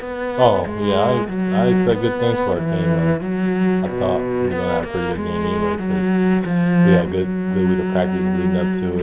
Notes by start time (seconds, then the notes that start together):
0.00 B3
0.65 G#3
1.27 F#3
1.92 B3
2.56 E3
3.20 F#3
3.88 B2
4.51 B3
4.83 A#3
5.16 G#3
5.78 F#3
6.45 F3
7.05 F#3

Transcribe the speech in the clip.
Oh yeah, I I expect good things for our team. Uh, I thought we were gonna have a pretty good game anyway because we had good good week of practice leading up to